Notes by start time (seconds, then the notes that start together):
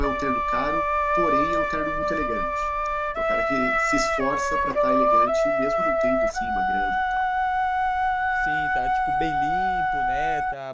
0.01 D5
3.14 E5
4.19 C#5
4.74 D5
5.26 E5
6.33 F#5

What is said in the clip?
é um terno caro, porém é um terno muito elegante. É o cara que se esforça pra estar elegante, mesmo não tendo, assim, uma grana e tal. Sim, tá tipo bem limpo, né? Tá